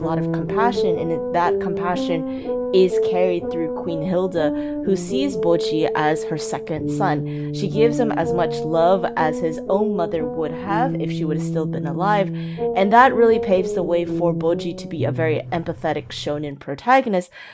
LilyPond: \new Staff \with { instrumentName = "tuba" } { \time 4/4 \tempo 4 = 124 e4 g8 a8 b4 g4 | c'4 b4 a4 b4 | cis'4 d'4 f8 g8 a4~ | a2 d2 |
d'4 ais2 b4 | gis4 b4 e2~ | e2 ais4 b8 ais8 | gis8 fis8 e4 fis4 b,4 | }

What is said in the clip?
lot of compassion, and that compassion is carried through Queen Hilda, who sees Boji as her second son. She gives him as much love as his own mother would have if she would have still been alive, and that really paves the way for Boji to be a very empathetic shonen protagonist,